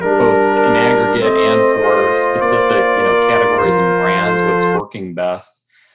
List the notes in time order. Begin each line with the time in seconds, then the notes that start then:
0.00 G3 D4 A#4
1.19 A3 C4 C5 D#5
1.81 F4
2.40 A#3 D5
2.99 A#4
3.58 F3 C5
4.23 A4